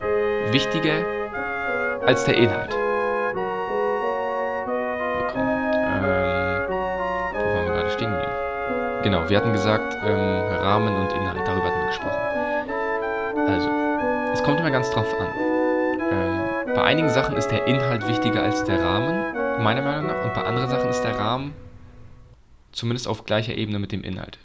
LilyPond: <<
  \new Staff \with { instrumentName = "trumpet" } { \time 4/4 \tempo 4 = 90 dis''2 f''4 fis''4 | gis''4 ais''2 dis''4 | gis''4 f''4 ais''4 gis''8 fis''8 | f''2 fis''2 |
gis''4 a''4 gis''4 a''8 g''8 | fis''4 gis''4 a''2 | gis''4 fis''4 e''4 fis''4 | gis''4 fis''4 e''4 dis''4 | }
  \new Staff \with { instrumentName = "horn" } { \time 4/4 c''2 cis''2 | b'4 ais'8 b'8 cis''4 b'4 | dis''4 cis''2 c''4 | cis''2. b'4~ |
b'4 a'4 d''4 a'4~ | a'4 b'4 a'4 fis'4 | b'8 cis''8 dis''4 cis''4 b'4~ | b'4 cis''4 b'8 ais'8 b'4 | }
  \new Staff \with { instrumentName = "trombone" } { \time 4/4 gis'2. cis'8 dis'8 | f'4 fis'2~ fis'8 f'8 | dis'4 gis'4 fis'8 f'8 dis'8 gis'8~ | gis'2 cis'4 dis'4 |
f'4 fis'4 e'8 d'8 e'4 | d'2 e'4 b4 | e'4 b'8 a'8 gis'4 fis'4 | e'4 cis'4 fis'2 | }
  \new Staff \with { instrumentName = "tuba" } { \time 4/4 gis2 cis'8 b8 ais4 | gis4 fis8 gis8 ais4 b4 | c'4 cis'4 fis4 gis4 | cis'4 b4 ais4 a4 |
gis4 fis4 cis'8 b8 cis'4 | d'4 b4 cis'4 dis'4 | e'4 b4 cis'4 dis'4 | e'4 ais4 fis4 b4 | }
>>